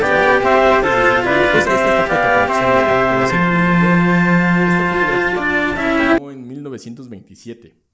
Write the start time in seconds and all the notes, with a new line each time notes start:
0.00 B3 G4 D5 G5
0.42 C4 C5 E5
0.81 F4 A4 C5
1.23 E4 B4 D5
1.47 D4
1.65 C4 G4 C5 E5
2.07 B3 D5 F5
2.48 C4 C5 E5
2.87 C3
3.28 F3 F4 A5
4.93 F4
5.35 D4 D5
5.76 C#4 E4 E5
5.97 G5